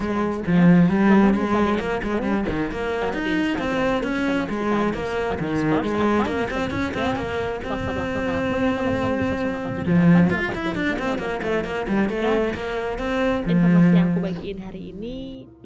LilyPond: \new Staff \with { instrumentName = "cello" } { \time 4/4 \tempo 4 = 134 gis4 f4 g4 gis4 | ais8 gis8 g8 dis8 ais4 dis'4 | c'4 cis'4 gis4 ais4 | dis4 gis4 ais8 c'8 cis'8 c'8 |
ais4 c'2.~ | c'2 f4 f'8 e'8 | d'8 c'8 ais8 a8 ais8 g8 a4 | ais4 c'4 f2 | }